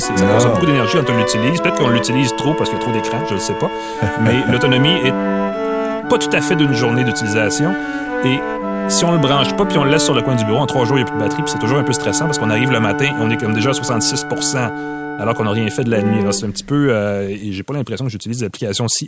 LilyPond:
<<
  \new Staff \with { instrumentName = "clarinet" } { \time 4/4 \tempo 4 = 117 b'4 cis''4 d''4 e''8 d''8 | cis''2.~ cis''8. fis''16~ | fis''4.~ fis''16 e''2 fis''16~ | fis''1~ |
fis''8. e''2 d''4 e''16~ | e''8. fis''2.~ fis''16~ | fis''1~ | fis''2. b'4 | }
  \new Staff \with { instrumentName = "saxophone" } { \time 4/4 fis'4 cis''4 b'2 | a'1~ | a'8. b'2 a'4~ a'16~ | a'2.~ a'8. b'16~ |
b'4.~ b'16 a'2~ a'16~ | a'1~ | a'1~ | a'2. g'4 | }
  \new Staff \with { instrumentName = "clarinet" } { \time 4/4 d'4 fis'2 e'4~ | e'2.~ e'8. d'16~ | d'2~ d'8. cis'4 d'16~ | d'1~ |
d'4.~ d'16 cis'4 d'4~ d'16~ | d'16 cis'8 d'2.~ d'16~ | d'1~ | d'1 | }
  \new Staff \with { instrumentName = "cello" } { \time 4/4 b4 ais4 b8 a8 gis4 | a2.~ a8. d'16~ | d'16 cis'8 b8 a8 g4 a4 d16~ | d2~ d8. d'8 cis'8 b16~ |
b16 a8 g4 a8 g8 fis8 d8 a16~ | a8. d2.~ d16~ | d1~ | d2. g4 | }
>>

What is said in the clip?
Ça consomme beaucoup d'énergie quand on l'utilise. Peut-être qu'on l'utilise trop parce qu'il y a trop d'écran, je ne sais pas. Mais l'autonomie est pas tout à fait d'une journée d'utilisation. Et si on le branche pas puis on le laisse sur le coin du bureau, en trois jours, il n'y a plus de batterie, puis c'est toujours un peu stressant parce qu'on arrive le matin et on est comme déjà à 66 alors qu'on n'a rien fait de la nuit. Alors c'est un petit peu, euh, et j'ai pas l'impression que j'utilise des applications si